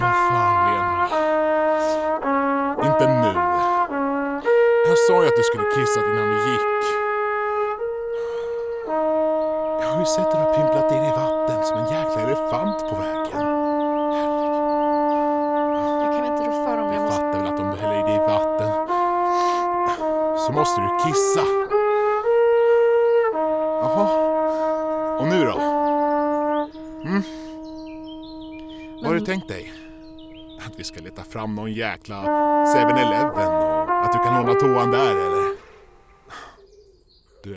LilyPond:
\new Staff \with { instrumentName = "trombone" } { \time 4/4 \tempo 4 = 54 f'4 dis'4 cis'8 dis'8 f'8 cis'8 | ais'4 gis'2 ais'4 | dis'1 | d'1 |
dis'4 f'4 dis'8 f'8 g'8 gis'8 | ais'4 dis'2 d'4 | dis'1~ | dis'4 d'4 dis'8 f'8 g'4 | }